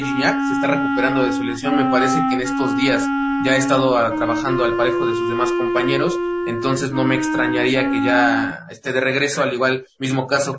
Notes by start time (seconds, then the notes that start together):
0.00 C#4
1.61 C4
2.40 C#4
4.06 D#4
4.44 F4
6.90 D#4
7.70 C#4